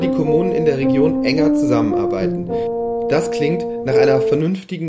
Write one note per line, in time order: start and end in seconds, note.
0.00 0.24 C4
0.24 0.80 A#3
0.81 1.36 C4
1.36 1.90 D4
1.90 2.17 F4
2.20 2.48 F3
2.48 3.87 A#3
3.89 4.40 A3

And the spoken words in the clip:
die Kommunen in der Region enger zusammenarbeiten. Das klingt nach einer vernünftigen